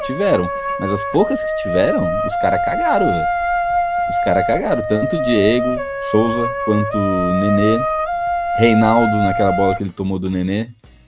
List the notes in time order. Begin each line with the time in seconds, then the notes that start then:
0.00 C#5
1.16 D#5
2.29 F5
4.62 D#5
5.76 C#5
6.90 D#5
8.06 F5